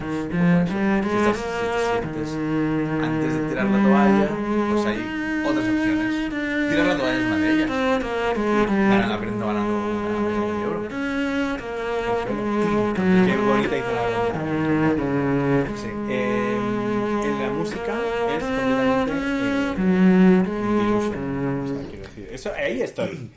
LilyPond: \new Staff \with { instrumentName = "cello" } { \time 4/4 \tempo 4 = 88 dis8 f8 g8 gis8 ais4 dis4~ | dis4~ dis16 g4 gis4 dis'8.~ | dis'4~ dis'16 d'4 dis'4 c'8 ais16~ | ais16 gis8 g8 gis2~ gis8. |
cis'4 ais4 gis4 fis8 gis8 | ais4 dis4 cis4 gis4~ | gis2 ais4 c'4 | cis'4 fis4 gis4 cis4 | }